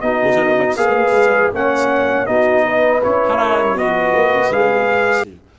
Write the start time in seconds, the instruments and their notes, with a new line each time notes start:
0.00 tuba B3, trombone D#4, horn F#4, trumpet D#5
0.76 tuba A#3, trombone G#4, horn B4, trumpet F5
1.10 tuba G#3
1.53 tuba A#3, trombone C#4, horn C#5, trumpet F#5
2.26 tuba B3, trombone D#4, horn F#4, trumpet D#5
2.63 horn B4
3.03 tuba C#4, trombone E4, trumpet C#5
3.39 horn A#4
3.75 tuba B3, trombone F#4, horn B4, trumpet D#5
4.13 tuba A#3
4.49 tuba G#3, trombone G#4, trumpet F5